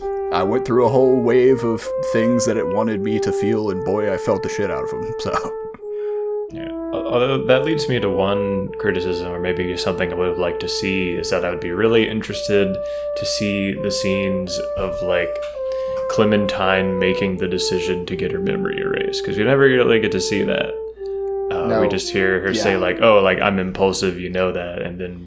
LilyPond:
\new Staff \with { instrumentName = "horn" } { \time 4/4 \tempo 4 = 83 g'4 gis'4 ais'8 c''4 b'8 | g'4 a'2. | gis'4 e'4 a'4 b'4 | a'1~ |
a'4 d''2 c''4 | d''4. c''4. b'4 | a'4 g'2 a'4~ | a'4 g'4. f'8 e'4 | }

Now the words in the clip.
i went through a whole wave of things that it wanted me to feel and boy i felt the shit out of them so Yeah. Although that leads me to one criticism, or maybe something I would have liked to see, is that I would be really interested to see the scenes of like Clementine making the decision to get her memory erased, because we never really get to see that. Uh, No. We just hear her say like, "Oh, like I'm impulsive, you know that," and then